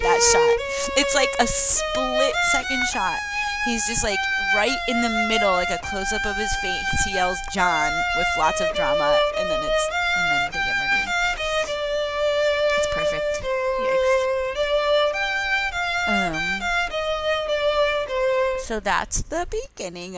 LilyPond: \new Staff \with { instrumentName = "violin" } { \time 4/4 \tempo 4 = 103 ais'4 cis''2 dis''4 | f''8 fis''8 gis''2 g''4 | f''2 g''2~ | g''4 f''4. dis''8 d''4 |
dis''4 f''4 g''4 f''8 dis''8 | d''2. c''4~ | c''4 d''4 g''4 f''4 | g''8 f''8 dis''4 d''4 c''4 | }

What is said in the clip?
that shot. It's like a split second shot. He's just like right in the middle, like a close up of his face. He yells John with lots of drama and then it's and then they get murdered. It's perfect. Yikes. Um so that's the beginning